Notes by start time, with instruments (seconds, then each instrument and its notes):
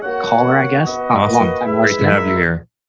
0.00 tuba A#3, trombone F#4, horn C#5, trumpet F#5
0.85 tuba B3, horn B4, trumpet D#5
1.24 tuba A#3
1.62 tuba G#3, trombone E4, trumpet E5
2.04 horn A#4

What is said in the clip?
caller, I guess. Not Awesome. long time listener. Great to have you here.